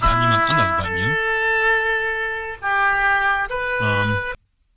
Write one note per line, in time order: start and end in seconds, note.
0.00 0.83 E4
0.83 2.57 A4
2.62 3.49 G4
3.49 4.35 B4